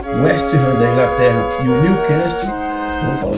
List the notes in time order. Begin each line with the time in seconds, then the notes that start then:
0.00 C#4 G#4 C#5 F5
0.81 B3
1.64 A#3 A#4 F#5
2.44 G#3 D#4 C5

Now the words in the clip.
West Ham da Inglaterra e o Newcastle, eu vou falar